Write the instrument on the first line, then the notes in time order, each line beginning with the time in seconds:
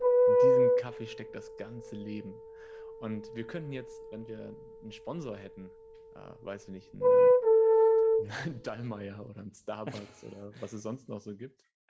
horn
0.00 B4
0.85 A4
7.00 B4
7.42 A4